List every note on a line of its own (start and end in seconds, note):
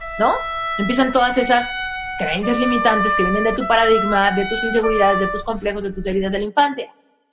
0.00 1.17 E5
1.17 2.38 F#5
2.42 3.59 D5
3.59 4.20 E5
4.21 4.82 F#5
4.82 5.43 D5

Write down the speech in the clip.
¿no? Empiezan todas esas creencias limitantes que vienen de tu paradigma, de tus inseguridades, de tus complejos, de tus heridas de la infancia.